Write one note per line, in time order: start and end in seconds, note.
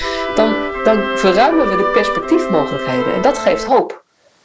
0.00 0.34 E4
0.00 2.95 G4
0.00 0.72 B4
0.00 1.49 E5
0.34 0.71 D4
0.73 1.47 C4
0.73 1.47 C5
1.48 2.22 B3
1.48 2.21 D5
2.21 2.95 C4
2.21 3.69 C5
2.21 3.69 E5
2.95 3.32 B3
2.95 3.69 A4
3.33 3.69 A3